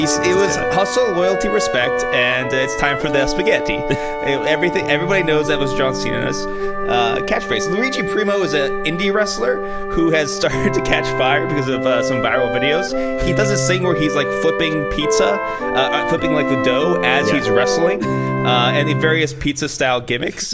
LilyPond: <<
  \new Staff \with { instrumentName = "trumpet" } { \time 4/4 \tempo 4 = 100 d''2 cis''4 d''4 | e''4 fis''2.~ | fis''4 d''2.~ | d''1~ |
d''4. c''2 e''8~ | e''8 g''4 e''4. d''4~ | d''4 c''4 d''4 e''4 | d''2 c''2 | }
  \new Staff \with { instrumentName = "horn" } { \time 4/4 a'4 b'4 cis''4 b'4 | a'1~ | a'4 b'2.~ | b'1~ |
b'4. g'2 c''8~ | c''8 d''4 c''4. b'4~ | b'4 a'4 g'8 f'8 e'4 | a'4 g'8 f'8 e'2 | }
  \new Staff \with { instrumentName = "trombone" } { \time 4/4 fis'1 | e'4 d'2.~ | d'2. g'4~ | g'1~ |
g'4. e'2 g'8~ | g'1~ | g'4 e'4 d'4 c'4~ | c'4 b4 g2 | }
  \new Staff \with { instrumentName = "tuba" } { \time 4/4 d'4 b4 ais4 b4 | cis'4 d'2. | d4 g2.~ | g1~ |
g4. c2 c'8~ | c'8 b4 c'8 c4 g4~ | g4 a4 b4 c'4 | f4 g4 c2 | }
>>